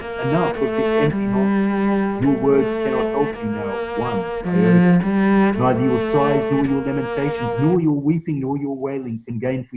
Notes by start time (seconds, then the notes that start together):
0.00 A#3
0.55 A3
1.11 G3
2.24 A3
3.34 A#3
4.44 F3
5.03 G3
5.54 A3
6.65 A#3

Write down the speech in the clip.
Enough of this empty nonsense. Your words cannot help you now, one iota. Neither your sighs, nor your lamentations, nor your weeping, nor your wailing can gain for